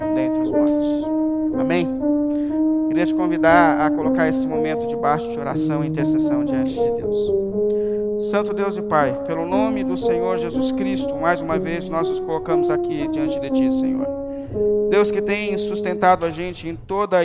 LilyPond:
\new Staff \with { instrumentName = "tuba" } { \time 4/4 \tempo 4 = 120 dis'4 d'4 dis'4 c'4 | d'4 dis'2 d'4 | c'4 ais2 dis4 | dis'8 d'8 c'8 ais8 gis8 g8 gis4~ |
gis2 cis'4 c'4 | ais4 c'4 cis'4 fis4 | fis'4 f'4 dis'8 cis'8 c'4 | cis'4 gis2. | }